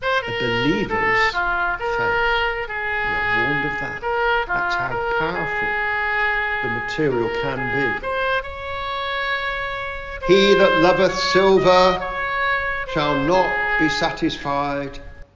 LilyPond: \new Staff \with { instrumentName = "oboe" } { \time 4/4 \tempo 4 = 135 c''8 ais'4. a'4 f'4 | ais'2 gis'2~ | gis'4 ais'4 f'4 ais'4 | gis'1 |
ais'4 gis'4 c''4 cis''4~ | cis''2. c''4~ | c''4 cis''4 dis''4 cis''4~ | cis''4 c''4 gis'2 | }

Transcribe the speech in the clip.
a believer's faith. We are warned of that. That's how powerful the material can be. He that loveth silver shall not be satisfied